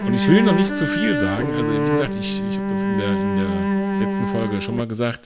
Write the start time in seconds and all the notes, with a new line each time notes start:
0.00 G3
0.67 D4
1.42 D3
2.05 G3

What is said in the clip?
Und ich will noch nicht zu viel sagen. Also, wie gesagt, ich, ich habe das in der, in der letzten Folge schon mal gesagt.